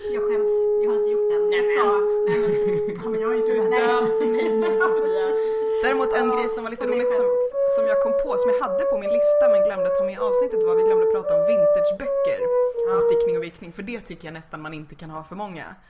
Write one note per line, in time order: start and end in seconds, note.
0.00 3.00 G#4
3.00 6.75 A4
6.78 7.51 B4
7.51 8.26 C#5
8.26 8.63 B4
8.64 9.01 C#5
9.02 9.74 D5
9.74 10.11 C#5
10.17 10.49 B4
10.49 11.23 A4
11.23 11.98 D5
12.01 12.38 C#5
12.38 12.74 B4
12.74 13.49 A#4